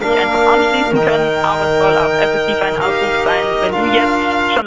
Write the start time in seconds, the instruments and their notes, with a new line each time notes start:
0.00 double bass A#3, trombone D4, clarinet A#4, violin F5
0.92 double bass D#3, trombone D#4, violin G5
2.79 double bass D#4, trombone G4, violin F5
3.25 violin D#5
3.69 double bass D4, trombone F4, violin F5